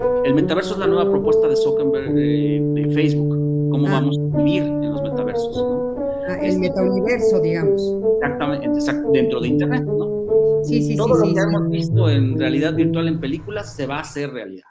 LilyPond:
\new Staff \with { instrumentName = "tuba" } { \time 4/4 \tempo 4 = 146 b4 fis4 g4 a4~ | a4 d2.~ | d2~ d8 d'4. | cis'8 b8 ais8 b4 cis'4 d'8 |
cis'8 b4 a4 g4 a8 | b8 cis'8 d'4 a4 d4 | gis4 a4 d4 e4~ | e4 a,4 dis4 e4 | }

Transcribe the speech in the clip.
El metaverso es la nueva propuesta de Zuckerberg eh, de Facebook. Cómo ah. vamos a vivir en los metaversos, ¿no? Ah, el metauniverso, digamos. Exactamente, dentro de Internet, ¿no? Sí, sí, Todo sí. Todo lo que hemos visto en realidad virtual en películas se va a hacer realidad,